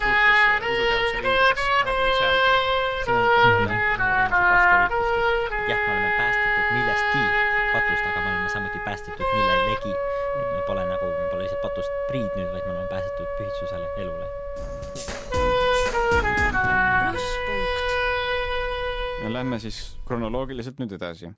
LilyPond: \new Staff \with { instrumentName = "oboe" } { \time 4/4 \tempo 4 = 98 gis'4 ais'4 c''8 cis''8 c''4~ | c''4 ais'4 gis'8 fis'8 f'4 | ais'4 gis'2.~ | gis'2. c''4 |
cis''1~ | cis''1~ | cis''4 b'4 ais'8 gis'8 fis'4 | b'1 | }